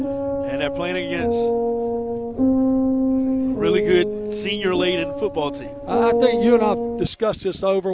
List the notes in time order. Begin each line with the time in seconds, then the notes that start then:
0.00 C#4
1.18 A#3
2.37 C4
3.55 G#3
4.74 C#4
5.90 A#3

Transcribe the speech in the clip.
and they're playing against really good senior laden football team. I think you and I have discussed this over.